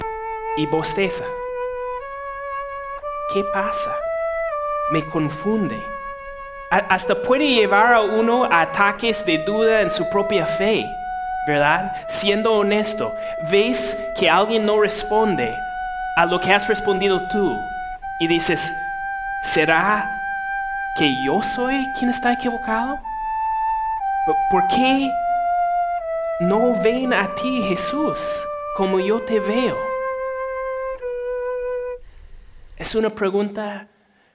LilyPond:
\new Staff \with { instrumentName = "flute" } { \time 4/4 \tempo 4 = 60 a'4 b'4 cis''4 d''4 | e''8 d''8 cis''2 b'4 | cis''4 dis''4 e''8. fis''4~ fis''16 | e''2. fis''4~ |
fis''2 g''2~ | g''2. a''4 | g''4 f''4 e''4 d''4~ | d''4 c''2 b'4 | }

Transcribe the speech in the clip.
y bosteza? ¿qué pasa? Me confunde. Hasta puede llevar a uno a ataques de duda en su propia fe, ¿verdad? Siendo honesto, ves que alguien no responde a lo que has respondido tú y dices, ¿será que yo soy quien está equivocado? ¿Por qué no ven a ti, Jesús, como yo te veo? Es una pregunta